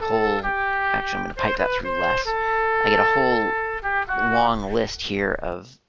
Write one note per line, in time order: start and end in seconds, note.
0.00 0.42 A4
0.42 1.32 G4
1.37 1.58 C5
1.58 1.80 B4
1.84 2.25 C5
2.25 3.82 A4
3.82 4.05 G4
4.07 4.52 F#4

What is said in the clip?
whole. Actually, I'm going to pipe that through less. I get a whole long list here of